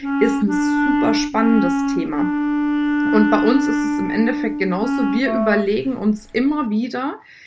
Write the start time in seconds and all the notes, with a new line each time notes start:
0.00 C#4
0.45 D4
1.30 C#4
2.13 D4
4.77 C#4
5.21 A3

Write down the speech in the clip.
ist ein super spannendes Thema. Und bei uns ist es im Endeffekt genauso. Wir überlegen uns immer wieder,